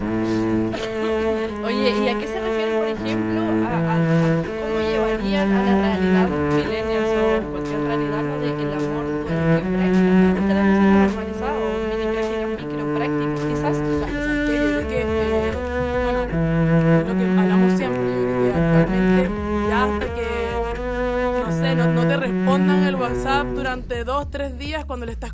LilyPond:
\new Staff \with { instrumentName = "cello" } { \time 4/4 \tempo 4 = 81 a,4 a4 gis4 a4 | a,4 e4 a4 g4 | fis8 d8 a4 d2~ | d8 e8 fis4 g4 a4~ |
a4 d2 d'4 | a4 b4 e4 fis4 | b,4 e8 fis8 gis4 ais4 | b4 e4 fis4 b,4 | }